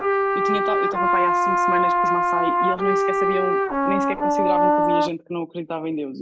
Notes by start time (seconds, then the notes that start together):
0.00 G4
0.93 F4
2.78 G4
3.70 C#4
4.19 D4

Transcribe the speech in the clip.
Eu tinha eu estava para aí há cinco semanas com os Maasai e eles nem sequer sabiam, nem sequer consideravam que havia gente que não acreditava em Deus.